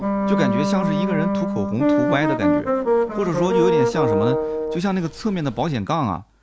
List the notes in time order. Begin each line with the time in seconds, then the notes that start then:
0.00 G3
1.78 D4
2.20 D#4
2.39 D4
2.65 C4
2.84 A#3
3.08 G#3
3.33 F3
3.48 A#3
3.92 D#3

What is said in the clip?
就感觉像是一个人涂口红涂歪的感觉。或者说就有点像什么呢？就像那个侧面的保险杠啊，